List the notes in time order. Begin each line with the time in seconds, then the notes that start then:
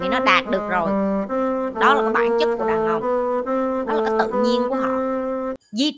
0.00 C4
0.45 G#3
0.83 G3
1.28 C4
1.74 A3
2.14 A#3
2.58 A3
3.00 B3
3.45 C4
3.85 A3
4.30 B3
4.70 C4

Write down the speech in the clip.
vì nó đạt được rồi. Đó là cái bản chất của đàn ông. Đó là cái tự nhiên của họ di